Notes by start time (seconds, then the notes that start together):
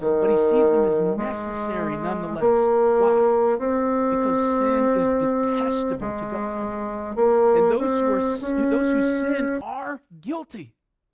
0.00 D#3
1.16 G#3
2.39 A#3
3.58 C4
6.00 G#3
7.15 A#3
7.77 C4
8.41 C#4